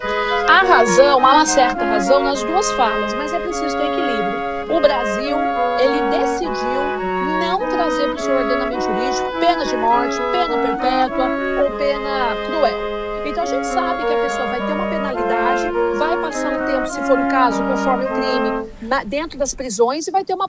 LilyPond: <<
  \new Staff \with { instrumentName = "flute" } { \time 4/4 \tempo 4 = 103 dis''8 f''8 fis''8 ais''16 fis''16 gis''8 fis''8 f''4 | dis''2 f''2 | dis''4 f''4 fis''4 gis''4 | ais''4 gis''8 b'8 e''4 fis''4 |
gis''2 fis''4 e''8 dis''8~ | dis''2. f''4~ | f''4 dis''4 f''4 cis''4 | dis''4 f''4 dis''2 | }
  \new Staff \with { instrumentName = "oboe" } { \time 4/4 b'8. c''16 cis''4 dis''8 c''8 gis'8 ais'8 | c''2 cis''2 | c''4 cis''2 b'4 | cis''4 dis''4 cis''4 b'4~ |
b'4 e''4. dis''8 cis''4 | c''2. cis''4~ | cis''2 c''4 ais'4 | gis'8 fis'8 f'4 ais'4 c''4 | }
  \new Staff \with { instrumentName = "clarinet" } { \time 4/4 gis'4 fis'8 f'8 dis'4 f'8 fis'8 | gis'1~ | gis'2 cis'4 fis'4~ | fis'4 dis'4 gis'4 fis'4 |
e'8 fis'8 gis'4 cis'8 dis'8 e'8 fis'8 | gis'1 | ais'2 f'2 | dis'4 cis'2 c'4 | }
  \new Staff \with { instrumentName = "bassoon" } { \time 4/4 gis4 ais4 c'8 gis8 cis'4 | gis2 cis'2 | gis4 cis'8 b8 ais4 gis4 | fis4 b4 cis'4 dis'4 |
e'8 dis'8 cis'8 b8 ais8 c'8 cis'4 | gis2. cis'8 c'8 | ais8 gis8 g4 a4 ais4 | c'4 cis'4 g4 a4 | }
>>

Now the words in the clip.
Há razão, há uma certa razão nas duas falas, mas é preciso ter equilíbrio. O Brasil, ele decidiu não trazer para o seu ordenamento jurídico pena de morte, pena perpétua ou pena cruel. Então a gente sabe que a pessoa vai ter uma penalidade, vai passar um tempo, se for o caso, conforme o crime, na, dentro das prisões e vai ter uma